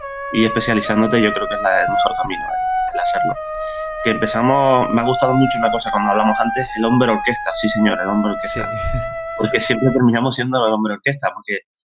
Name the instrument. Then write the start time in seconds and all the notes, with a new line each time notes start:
flute
0.00 C#5
0.83 D#5
1.68 F5
2.06 F#5
2.30 G#5
2.48 F#5
2.91 F5
3.33 D#5
4.97 F5
5.83 G5
6.67 G#5
7.49 E5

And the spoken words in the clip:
y especializándote yo creo que es el mejor camino el, hacerlo. Que empezamos, me ha gustado mucho una cosa cuando hablamos antes, el hombre orquesta, sí señor, el hombre orquesta. Porque siempre terminamos siendo el hombre orquesta, porque